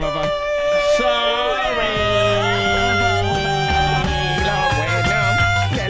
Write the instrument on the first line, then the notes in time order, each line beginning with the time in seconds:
violin
0.01 D5
1.61 D#5
2.41 F5
3.22 G5
4.06 G#5
4.86 F5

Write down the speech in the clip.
papá. Lo bueno de